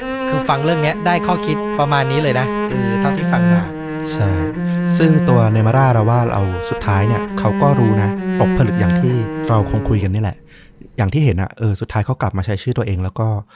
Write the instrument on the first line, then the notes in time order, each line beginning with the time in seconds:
cello
0.00 C4
0.45 A#3
0.92 G#3
1.81 A#3
2.25 G#3
2.72 G3
3.19 F3
3.63 D#3
4.55 F3
5.45 A#2
6.36 A#3
6.83 G#3
7.28 G3
8.17 F#3
8.62 F3
9.12 D#3
9.54 C#3